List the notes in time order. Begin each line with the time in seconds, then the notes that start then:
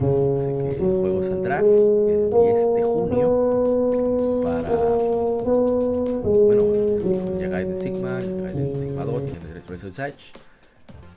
0.00 C#3
0.79 F#3
1.57 G#3
2.31 A#3
3.10 B3
4.68 A#3
5.45 B3
6.23 G#3
7.02 F#3
8.53 C#3